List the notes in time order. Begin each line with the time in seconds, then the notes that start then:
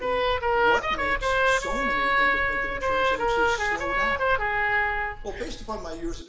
0.00 B4
0.41 A#4
0.81 D#5
0.97 C#5
1.21 C5
1.61 C#5
2.81 C5
3.18 A#4
3.58 G#4
3.79 C#5
4.19 C5
4.38 G#4